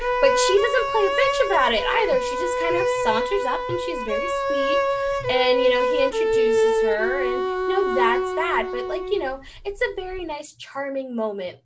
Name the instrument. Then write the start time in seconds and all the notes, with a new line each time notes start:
violin
0.00 B4
0.57 C#5
1.76 B4
4.08 C#5
5.23 B4
6.11 A4
6.98 F#4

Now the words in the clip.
but she doesn't play a bitch about it either. She just kind of saunters up and she's very sweet. And, you know, he introduces her and, you know, that's that. But, like, you know, it's a very nice, charming moment.